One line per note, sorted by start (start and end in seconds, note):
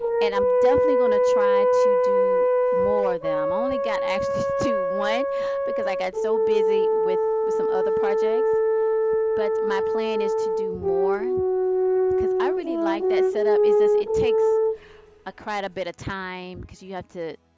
0.00 0.32 A#4
0.32 3.21 B4
3.21 6.11 C#5
6.13 10.81 A4
10.81 11.17 G4
11.17 12.62 F#4
12.63 12.99 E4
12.99 13.32 F#4
13.32 14.04 G#4
14.06 14.78 A4